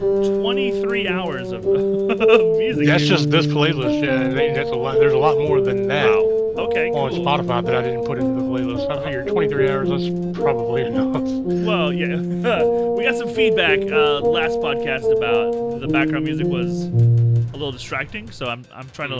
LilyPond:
\new Staff \with { instrumentName = "tuba" } { \time 4/4 \tempo 4 = 110 g2 fis4 g4 | a4 d2 d'8 c'8 | ais4 a4 g4 a4 | ais4 f4 ais4 c'4 |
cis'4 gis8 g8 f4 ais4 | c'4 f2 ais4~ | ais8 a8 g8 a8 ais4. a8 | ais4 dis4 f4 ais,4 | }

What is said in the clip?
23 hours of, of music. That's here. just this playlist, yeah. And they, that's a lot. There's a lot more than that wow. Okay, cool. on Spotify that I didn't put into the playlist. I Uh-huh. figured 23 hours. That's probably enough. Well, yeah, we got some feedback uh, last podcast about the background music was a little distracting, so I'm I'm trying to Mhm.